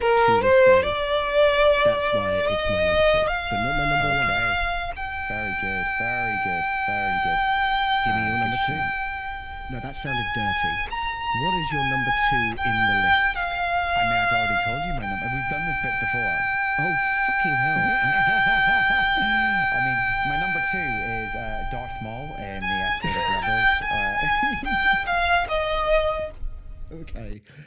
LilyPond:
\new Staff \with { instrumentName = "violin" } { \time 4/4 \tempo 4 = 73 ais'8 c''8 d''2 dis''4 | f''2 g''2~ | g''1~ | g''16 gis''4 ais''4 gis''4 g''8.~ |
g''16 f''2 g''4.~ g''16~ | g''1~ | g''2.~ g''8 gis''8 | ais''8 g''8 gis''4 g''8 f''8 dis''4 | }